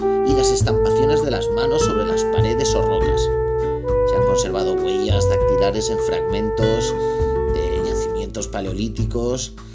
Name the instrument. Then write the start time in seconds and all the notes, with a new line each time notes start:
horn
0.00 G4
0.65 A4
1.29 A#4
1.91 A4
3.83 B4
4.45 F#4
5.09 B4
5.74 A4